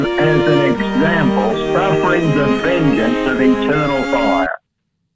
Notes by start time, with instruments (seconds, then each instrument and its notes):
0.00 cello A#3, viola F4, violin A#4 D5
0.74 cello G3, viola A#3, violin D#5
1.50 cello D#3, violin G4
2.22 cello G#3, viola C4, violin G#4
2.60 cello A#3, viola C#4
2.96 cello C4, viola D#4
3.37 cello G#3, viola C4
3.71 cello C#4, viola C#4, violin F5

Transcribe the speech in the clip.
as an example, suffering the vengeance of eternal fire.